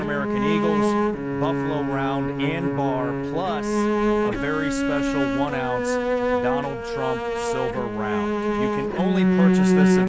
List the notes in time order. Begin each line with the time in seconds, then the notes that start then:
0.00 G#3
1.13 C#3
3.46 G#3
4.34 C#4
5.48 B3
6.63 A#3
7.74 G#3
8.97 F#3